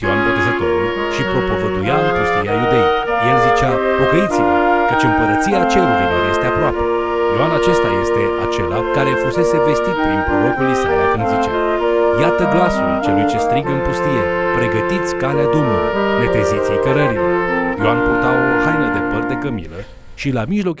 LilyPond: <<
  \new Staff \with { instrumentName = "flute" } { \time 4/4 \tempo 4 = 98 cis''2. f''4 | fis''4 f''4 dis''4 f''4 | g''4 f''4 dis''4 d''4~ | d''2~ d''16 c''4 d''8.~ |
d''16 g''2 f''8 dis''8 d''8.~ | d''16 dis''4 f''4 c''4.~ c''16~ | c''4 d''4 dis''8 d''8 c''4~ | c''8 ais'2.~ ais'8 | }
  \new Staff \with { instrumentName = "oboe" } { \time 4/4 gis'4 ais'2 c''8 d''8 | dis''4 d''4 c''4 ais'4~ | ais'4 c''2 ais'4~ | ais'2~ ais'16 c''4 ais'8.~ |
ais'4~ ais'16 dis''8 d''8 c''4 ais'8.~ | ais'2~ ais'16 a'4.~ a'16~ | a'4 ais'2~ ais'8 a'16 g'16 | a'4 f'2. | }
  \new Staff \with { instrumentName = "clarinet" } { \time 4/4 f'2 fis'4 gis'4 | ais'4. gis'8 g'4 f'4 | dis'4 c'4 f'2~ | f'1~ |
f'16 dis'8 f'8 g'4 c'8 f'4~ f'16~ | f'16 ais8 c'8 d'8 ais8 f'4.~ f'16~ | f'2 g'2 | f'8 c'8 d'2. | }
  \new Staff \with { instrumentName = "bassoon" } { \time 4/4 cis'4 ais8 gis8 fis4 f4 | dis4 ais4 c'4 d'4 | dis'4 a2 ais4~ | ais2~ ais16 a4 ais8.~ |
ais16 dis'8 d'8 c'8 ais8 a4 ais8.~ | ais16 g4 d8 dis8 f4.~ f16~ | f4 ais8 a8 g8 f8 dis4 | f4 ais,2. | }
>>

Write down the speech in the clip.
Ioan Botezătorul și propovăduia în pustia iudeii. El zicea, pocăiți-vă, căci împărăția cerurilor este aproape. Ioan acesta este acela care fusese vestit prin prorocul Isaia când zice Iată glasul celui ce strigă în pustie, pregătiți calea Domnului, neteziți-i cărările. Ioan purta o haină de păr de cămilă și la mijloc